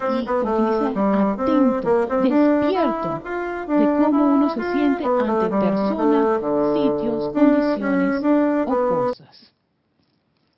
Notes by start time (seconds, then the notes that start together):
0.00 C4
0.26 B3
0.44 A3
0.94 G3
1.37 C4
1.84 A#3
2.08 C4
2.28 D4
2.74 E4
3.24 F4
3.67 D4
4.11 E4
4.57 F4
5.02 B3
5.26 A3
5.50 G3
5.96 A3
6.40 D3
7.33 D4
7.79 C#4
8.21 D4
8.68 B3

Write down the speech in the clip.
y, como quien dice, atento, despierto de cómo uno se siente ante personas, sitios, condiciones o cosas.